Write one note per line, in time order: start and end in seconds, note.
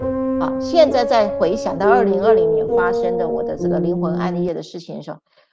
0.00 0.90 C4
0.90 1.79 C#4
1.81 2.21 G3
2.21 2.66 A3
2.68 3.58 A#3
3.59 4.49 F3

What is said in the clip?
啊，现在在回想到二零二零年发生的我的这个灵魂暗夜的事情的时候，